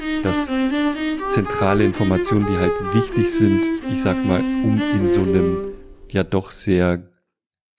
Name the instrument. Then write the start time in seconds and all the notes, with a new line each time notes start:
viola
0.00 D#4
0.24 D4
0.47 C4
0.70 D4
0.94 D#4
1.19 G4
1.45 G#4
1.68 G4
1.79 F4
1.95 D#4
2.14 F4
2.25 G4
2.41 G#4
2.84 G4
3.12 F4
3.32 E4
3.82 C4
4.77 D4
4.99 F3
5.24 G3